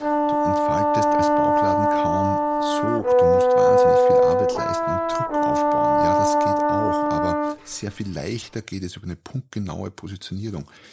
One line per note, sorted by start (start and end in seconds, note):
0.00 3.03 D4
3.03 4.55 B3
4.57 5.30 E4
5.30 7.57 D4